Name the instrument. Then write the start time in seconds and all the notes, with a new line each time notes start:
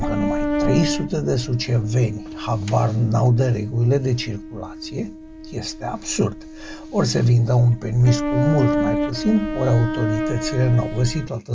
viola
0.00 D4
1.07 D#4
8.05 D4
9.12 D#4